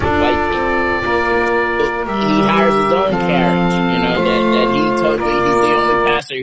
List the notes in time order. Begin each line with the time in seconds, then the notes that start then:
0.00 D4 F4 A4 D5
0.52 C4
1.04 A#3 A#4
2.04 G3 G4 E5
3.08 F3 C4 A4 F5
4.14 A3 F4 C5
5.17 A#3 A#4 D5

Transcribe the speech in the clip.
with white people Yeah. So he hires his own carriage, you know, that, that he totally, he's the only passenger,